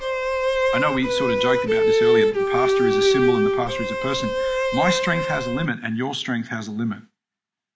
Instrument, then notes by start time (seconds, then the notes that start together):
violin
0.00 C5
1.03 B4
1.67 A4
2.34 G4
3.67 C5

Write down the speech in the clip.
I know we sort of joked about this earlier that the pastor is a symbol and the pastor is a person. My strength has a limit, and your strength has a limit.